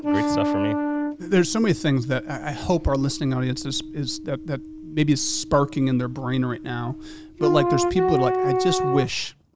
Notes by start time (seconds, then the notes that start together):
0.00 D4
1.13 D#4
7.35 F4
7.91 F#4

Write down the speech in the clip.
Great stuff for me. There's so many things that I hope our listening audience is, is that, that maybe is sparking in their brain right now. But like, there's people that are like, I just wish